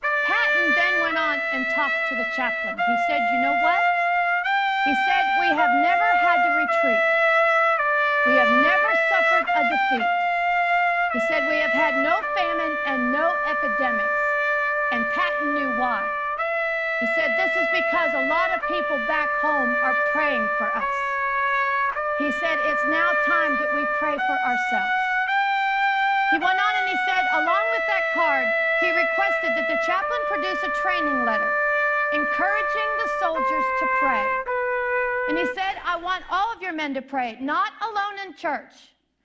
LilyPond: \new Staff \with { instrumentName = "trumpet" } { \time 4/4 \tempo 4 = 54 d''4 e''4. f''4. | g''4 f''4 e''4 d''4 | e''8 f''16 g''16 f''4 e''4 d''4~ | d''2~ d''8. e''4~ e''16~ |
e''8. d''2 cis''4 d''16~ | d''4.~ d''16 fis''4 g''4 fis''16~ | fis''8. e''2~ e''16 d''4~ | d''2 c''4 b'4 | }